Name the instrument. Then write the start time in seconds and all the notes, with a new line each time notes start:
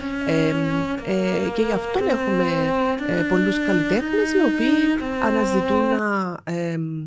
cello
0.00 C#4
0.98 A#3
1.99 C4
2.99 D4
3.99 D#4
4.99 C4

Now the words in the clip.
Ε, ε, και γι' αυτό έχουμε ε, πολλούς καλλιτέχνες οι οποίοι αναζητούν να ε,